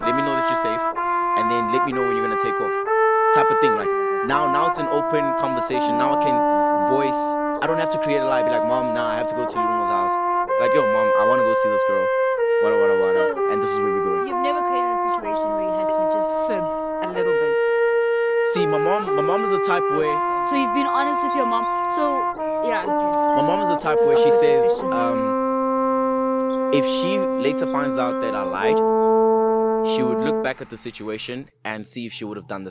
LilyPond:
\new Staff \with { instrumentName = "trombone" } { \time 4/4 \tempo 4 = 63 e'4 f'4 g'4 a'4 | g'8 f'8 e'4 d'2 | dis'2 f'4 c''4~ | c''4 ais'4 g'4 f'4 |
dis'2 ais'4. gis'8 | g'4 f'2~ f'8 dis'8 | d'4 ais4 c'2~ | c'2 a2 | }